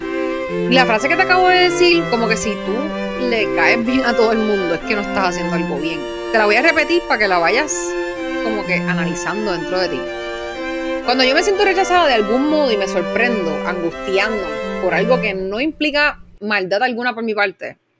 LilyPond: <<
  \new Staff \with { instrumentName = "violin" } { \time 4/4 \tempo 4 = 125 c''4. d''8 e''4 f''4 | e''4 d''2 c''4 | e''8 f''8 g''4 f''4 a''4 | ais''1 |
a''4 g''4 a''2~ | a''4 g''2 f''4 | g''8 f''8 e''4 d''2~ | d''4 e''2 d''4 | }
  \new Staff \with { instrumentName = "violin" } { \time 4/4 g'4 a'8 b'8 c''4. b'8 | c''2 b'4 g'4 | c''4 d''4 c''2 | d''2. c''4~ |
c''1 | d''2 c''4 d''4~ | d''4. c''4. b'4~ | b'4 c''2. | }
  \new Staff \with { instrumentName = "viola" } { \time 4/4 e'4 f'4 g'4 f'4 | g'4. d'8 g'8 f'8 e'4 | g'2 c'4 f'4~ | f'2. g'4 |
f'4 e'4 f'2~ | f'2 e'4 a'4 | g'1~ | g'2 a'2 | }
  \new Staff \with { instrumentName = "cello" } { \time 4/4 c'4 f4 c4 d4 | e8 f8 g2 c4 | c'4. b8 a8 g8 f4 | ais2. e'4 |
f'4 c'4 f4 f'8 e'8 | d'8 c'8 ais4 c'2 | b4 c'4 g2~ | g4 c'8 b8 a8 g8 f4 | }
>>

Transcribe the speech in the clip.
Y la frase que te acabo de decir, como que si tú le caes bien a todo el mundo, es que no estás haciendo algo bien. Te la voy a repetir para que la vayas como que analizando dentro de ti. Cuando yo me siento rechazada de algún modo y me sorprendo, angustiándome por algo que no implica maldad alguna por mi parte,